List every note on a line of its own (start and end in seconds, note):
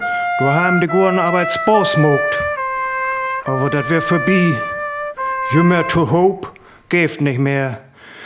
0.00 0.86 F5
0.87 1.73 E5
1.73 2.56 D5
2.56 3.42 C5
3.44 5.15 D5
5.17 6.02 C5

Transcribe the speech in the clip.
Du haben de Guren Arbeitsboss mogt. Aber dat wär vorbei. Jümmer to Hope geft nicht mehr.